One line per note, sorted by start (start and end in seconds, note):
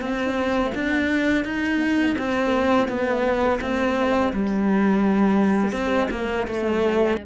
0.00 0.71 C4
0.74 1.44 D4
1.44 2.16 D#4
2.18 2.88 C4
2.88 3.59 B3
3.61 4.32 C4
4.33 5.72 G3
5.72 6.07 C4
6.11 6.46 A#3
6.47 7.17 A3